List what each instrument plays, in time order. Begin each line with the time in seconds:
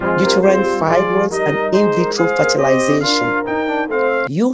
0.00 tuba F3, trombone G#3, horn C4, trumpet F4
0.22 tuba G3, trombone A#3
0.41 tuba G#3, trombone C4, horn F4, trumpet C5
0.61 tuba G3
0.86 tuba F3, trombone F4, horn G#4, trumpet D5
1.29 tuba G3, trombone D#4, horn A#4, trumpet D#5
1.72 tuba G#3, horn G#4, trumpet C5
1.95 horn A#4
2.16 trombone G#4, horn C5, trumpet F5
2.39 tuba A#3
2.57 tuba C4, trombone G4, trumpet D#5
3.00 tuba D4, trombone F4, horn A#4, trumpet F5
3.45 trombone D#4, tuba D#4, trumpet G5
3.67 trombone D4
3.87 tuba A3, trombone C4, horn C5, trumpet F5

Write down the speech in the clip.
uterine fibroids, and in vitro fertilization. You